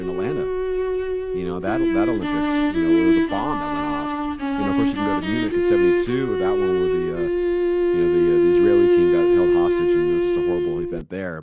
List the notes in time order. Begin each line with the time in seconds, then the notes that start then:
0.01 F#4
1.66 E4
2.21 D4
2.74 E4
3.28 D4
4.39 C#4
4.95 D4
5.21 D#4
5.50 F4
6.08 F#4
7.15 F4